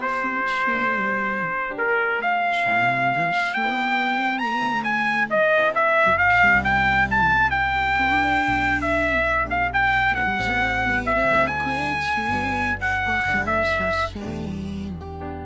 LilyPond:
\new Staff \with { instrumentName = "trumpet" } { \time 4/4 \tempo 4 = 136 c''1 | ais'4 f''2. | g''2 ais''4 gis''4 | dis''4 e''4 f''4 g''4 |
a''4 g''2. | e''4. f''8 g''4 fis''4~ | fis''4 e''4 gis''2~ | gis''4 fis''4. e''4. | }